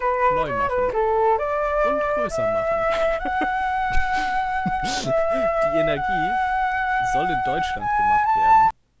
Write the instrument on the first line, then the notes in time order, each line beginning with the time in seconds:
flute
0.00 B4
0.47 C#5
0.68 B4
0.93 A4
1.38 D5
2.29 E5
3.19 F#5
5.03 E5
5.95 F#5
7.79 G#5
8.24 A5